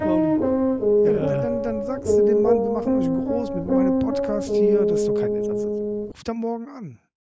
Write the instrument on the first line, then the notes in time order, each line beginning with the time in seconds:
tuba
0.00 D#4
0.41 C4
0.80 G#3
1.20 C#4
2.06 G#3
2.44 A#3
2.85 C4
3.25 C#4
3.68 C4
4.08 C#4
4.47 G#3